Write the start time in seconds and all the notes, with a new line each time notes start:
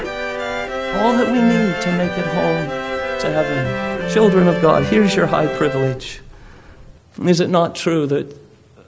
0.00 B3 G4 D5 G5
0.39 F5
0.67 C4 C5 E5
1.32 F3 A4 F5
1.65 A3
2.00 B3 G4 D5 G5
2.65 C4 C5 E5
3.00 B3
3.33 A3 F4 F5
3.63 G3 G4 E5
3.99 F3 A4 D5
4.62 G3 G4 B4
5.28 C3 C5 E5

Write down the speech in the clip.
All that we need to make it home to heaven. Children of God, here's your high privilege. Is it not true that